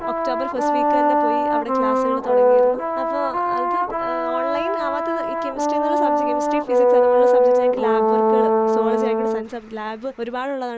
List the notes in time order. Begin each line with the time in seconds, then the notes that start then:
0.00 E4
0.56 D4
1.66 C4
2.25 B3
2.78 E4
3.33 F4
3.91 E4
5.55 D4
6.65 B3
7.78 A3